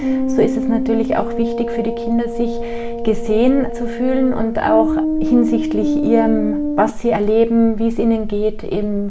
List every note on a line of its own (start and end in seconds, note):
0.00 1.14 C4
1.14 4.60 A#3
4.63 5.78 D#4
5.80 6.90 D4